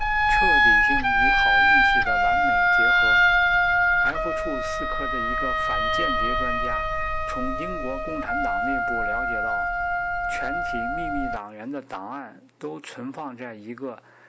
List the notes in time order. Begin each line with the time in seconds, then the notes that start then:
0.00 G#5
1.03 G5
2.05 F5
4.13 D#5
8.26 F5